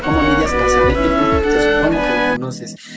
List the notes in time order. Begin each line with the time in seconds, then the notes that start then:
0.00 A#3 C#4 C#5 F#5
0.44 B3 B4 D5
0.51 F#4
0.93 C#4 E4 E5
1.17 A4
1.42 D4 F#5
1.91 B3 B4 G#5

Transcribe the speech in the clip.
¿Cómo lidias con saber que tú se supone que lo conoces?